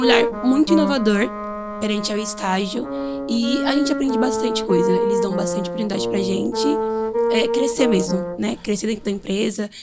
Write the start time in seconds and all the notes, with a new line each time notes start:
0.00 A#3
0.30 G#3
0.67 G3
0.94 G#3
2.80 C#3
3.40 C#4
4.06 A3
4.66 A#3
5.28 F3
5.89 A#2
6.51 A3
7.12 A#3
7.76 D#3
8.06 F3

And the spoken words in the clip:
olhar muito inovador perante ao estágio. E a gente aprende bastante coisa. Eles dão bastante oportunidade pra gente é, crescer mesmo, né? Crescer dentro da empresa,